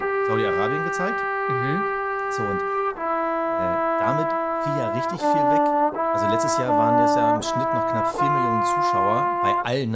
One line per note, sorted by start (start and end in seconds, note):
0.00 2.95 G4
2.96 5.18 E4
5.19 5.93 D4
5.95 6.66 E4
6.66 7.40 D4
7.40 8.14 E4
8.17 9.65 F4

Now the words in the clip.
Saudi-Arabien gezeigt. Mhm. So, und äh, damit fiel ja richtig viel weg. Also letztes Jahr waren es ja im Schnitt noch knapp 4 Millionen Zuschauer bei allen